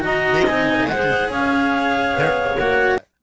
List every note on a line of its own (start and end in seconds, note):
0.00 0.46 D#4
0.00 0.43 F#4
0.00 0.88 D#5
0.00 0.46 A#5
0.46 0.87 C4
0.46 0.87 D#4
0.46 0.87 G#5
0.87 1.29 G#3
0.87 2.57 G#4
0.87 1.29 C5
0.87 1.30 F#5
1.29 2.13 C#4
1.29 2.98 C#5
1.29 2.58 F5
2.13 2.56 B3
2.58 2.98 A#3
2.58 2.98 F#4
2.58 2.98 F#5